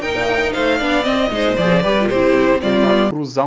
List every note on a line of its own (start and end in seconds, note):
0.00 0.52 D#4
0.00 0.80 D#4
0.00 0.52 A#4
0.00 0.52 G5
0.52 0.81 A3
0.52 0.77 C5
0.52 1.04 F5
0.77 1.06 B3
0.77 1.02 D4
0.77 1.29 D5
1.02 1.28 C4
1.02 1.30 C4
1.02 1.55 D#5
1.30 1.56 G#3
1.30 1.56 D#4
1.30 1.82 C5
1.56 1.83 F3
1.56 1.82 G#4
1.56 2.08 D5
1.82 2.09 G3
1.82 1.95 G4
1.82 2.08 B4
2.00 2.13 F4
2.08 2.62 C4
2.08 2.60 E4
2.08 2.59 G4
2.08 2.61 C5
2.60 3.11 G3
2.60 2.86 C4
2.60 3.11 F4
2.60 3.11 D5
2.87 3.11 B3